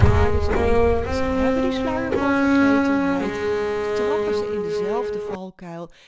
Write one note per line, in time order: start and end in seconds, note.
0.00 0.52 G#3
0.54 1.05 A#3
1.05 2.12 C4
2.15 3.20 C#4
3.20 5.34 G#3